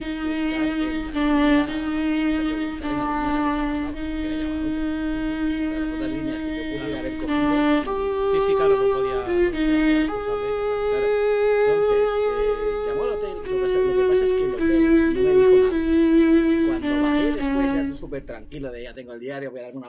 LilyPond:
\new Staff \with { instrumentName = "viola" } { \time 4/4 \tempo 4 = 107 dis'2 d'4 dis'4~ | dis'4 d'2 dis'4~ | dis'1~ | dis'4 d'4 g'2~ |
g'8 f'8 dis'4 gis'2~ | gis'1 | fis'2 e'4 fis'4 | e'2 d'4 cis'4 | }